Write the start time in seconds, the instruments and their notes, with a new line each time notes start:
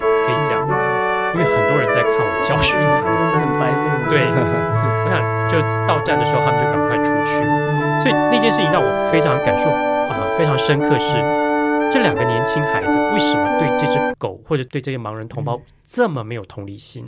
0.00 tuba A3, trombone E4, horn A4, trumpet C#5
0.67 tuba F#3, trombone F#4, trumpet D5
1.35 tuba G#3, trombone E4, horn B4, trumpet E5
1.87 trumpet D5
2.02 tuba A3, horn A4, trumpet C#5
2.38 tuba C#4
2.68 tuba F#3, trombone D4, trumpet D5
3.02 tuba E3, trombone E4, trumpet C#5
3.33 tuba D3, trombone F#4, trumpet B4
4.02 tuba E3, trombone E4, horn G#4
4.69 tuba A2, horn A4, trumpet C#5
6.06 tuba D3, trombone D4, trumpet F#5
6.74 tuba D4, trumpet D5
7.42 tuba D3, trumpet A5
7.80 trombone E4
8.07 tuba D4, trombone F#4, horn D5
8.75 tuba G3, trombone E4, trumpet G5
9.10 tuba A3
9.41 tuba B3, trombone D4
10.10 tuba C#4, trombone E4, horn A4
10.76 tuba D4, trombone D4, trumpet F#5
11.80 trumpet G5
12.12 tuba C#4, trombone E4, trumpet A5
12.82 trombone D4, tuba D4, trumpet F#5
13.45 tuba B3, trumpet G5
13.51 horn B4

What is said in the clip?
可以这样？因为很多人在看我教训他们，真的很白目的。对，我想就到站的时候，他们就赶快出去了。所以那件事情让我非常感受啊，非常深刻。是这两个年轻孩子为什么对这只狗或者对这些盲人同胞这么没有同理心？